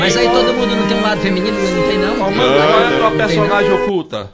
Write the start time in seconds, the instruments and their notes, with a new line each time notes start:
0.00 cello A#3, viola F4, violin A#4 D5
0.29 cello G#3
0.56 cello G3, viola D#4, violin D#5
1.12 cello G#3, violin C5
1.40 cello A#3, violin G#4
1.55 violin G4
1.67 cello C4, violin G#4
1.95 cello C#4
2.22 cello D#4, violin G4 A#4
3.33 cello B3, violin G#4 B4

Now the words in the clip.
Mas aí Qual- todo mundo não tem um lado feminino, não tem não? Ormando, Tem? qual é a tua personagem oculta?